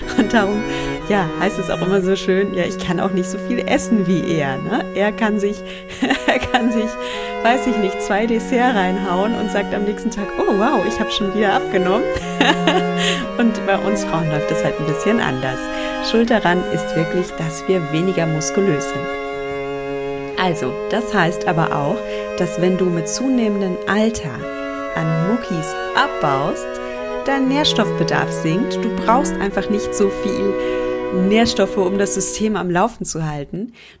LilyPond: <<
  \new Staff \with { instrumentName = "violin" } { \time 4/4 \tempo 4 = 59 fis''4 dis''4 cis''2~ | cis''2 dis''4 f''4 | fis''2 gis''4 fis''4 | f''4 dis''2 gis''4 |
fis''4 f''2. | dis''1 | e''4 fis''8 e''8 dis''4 cis''4~ | cis''4 b'2. | }
  \new Staff \with { instrumentName = "violin" } { \time 4/4 b'2 ais'2~ | ais'2 b'2 | ais'2 cis''4. c''8 | cis''4. c''16 ais'16 c''8 cis''8 dis''4 |
c''4 cis''2. | c''1 | cis''2~ cis''8 b'4. | ais'4 fis'2. | }
  \new Staff \with { instrumentName = "viola" } { \time 4/4 dis'8 e'8 fis'2.~ | fis'2. gis'4 | cis'2 f'4 fis'4 | gis'4 ais'8 dis'8 gis'4 dis'4 |
gis'1~ | gis'1~ | gis'4 fis'4. gis'16 a'16 gis'4 | fis'8 e'8 dis'2. | }
  \new Staff \with { instrumentName = "cello" } { \time 4/4 b,8 cis8 dis8 e8 fis2~ | fis2 b4 gis4 | fis2 ais4 dis4 | f4 g4 gis8 ais8 c'4 |
gis4 cis'2 cis4 | gis1 | cis'8 b8 ais4 b4 e4 | fis4 b,2. | }
>>